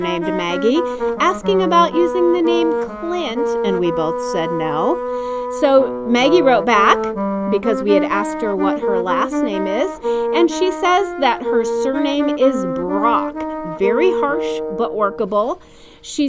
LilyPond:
\new Staff \with { instrumentName = "bassoon" } { \time 4/4 \tempo 4 = 126 e'8 dis'8 cis'8 b8 ais8 gis8 fis4 | b4 ais4 gis4 ais4 | b1 | b,4 e4 a4 g4 |
c'8 d'8 dis'4 d'8 ais8 c'8 d'8 | dis'4 ais4 dis'4 f'4 | ais4 dis'8 d'8 c'4 d'4 | dis'4 ais4 dis2 | }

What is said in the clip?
named Maggie asking about using the name Clint, and we both said no. So Maggie wrote back because we had asked her what her last name is, and she says that her surname is Brock. Very harsh, but workable. She